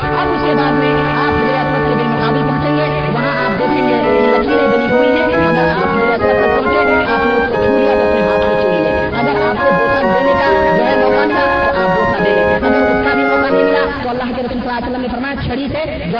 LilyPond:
<<
  \new Staff \with { instrumentName = "trumpet" } { \time 4/4 \tempo 4 = 138 d''1~ | d''2.~ d''16 e''8.~ | e''16 fis''4 e''4 fis''4.~ fis''16~ | fis''16 gis''4 fis''8 f''8 dis''4 f''8.~ |
f''16 g''4 gis''2~ gis''8.~ | gis''4 f''8 fis''8 gis''4 ais''4~ | ais''4 gis''8 fis''8 gis''4 ais''4 | gis''4 fis''4 f''4 dis''4 | }
  \new Staff \with { instrumentName = "horn" } { \time 4/4 a'1~ | a'2.~ a'8. g'16~ | g'16 fis'4 b'4 cis''4 b'8.~ | b'4~ b'16 ais'4 c''8 ais'8 gis'8.~ |
gis'16 ais'4 c''2~ c''8.~ | c''4 gis'4 cis''2~ | cis''4 c''4 cis''2 | c''4 dis''4 cis''2 | }
  \new Staff \with { instrumentName = "trombone" } { \time 4/4 fis'1~ | fis'2.~ fis'16 e'8.~ | e'16 d'2 cis'4 dis'8.~ | dis'16 e'8 dis'8 cis'4 gis'8 fis'8 f'8 dis'16~ |
dis'16 cis'4 dis'2~ dis'8.~ | dis'4 cis'8 dis'8 f'4 fis'8 f'8 | dis'2 f'4 fis'8 f'8 | dis'4 gis'2 ais'4 | }
  \new Staff \with { instrumentName = "tuba" } { \time 4/4 d1~ | d2.~ d16 cis'8.~ | cis'16 d'4 gis4 ais4 b8.~ | b16 e4 fis4 gis4 cis'8 c'16~ |
c'16 ais4 gis2~ gis8.~ | gis4 cis4 cis'4 fis4 | g4 gis4 cis'4 fis4 | gis4 c'4 cis'4 fis4 | }
>>